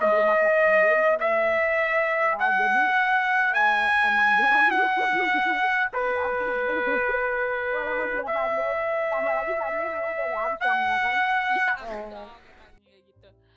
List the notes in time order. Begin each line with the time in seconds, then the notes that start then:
0.00 D#5
1.19 E5
2.39 F#5
3.53 G#5
4.71 F#5
5.93 B4
8.26 E5
10.60 F#5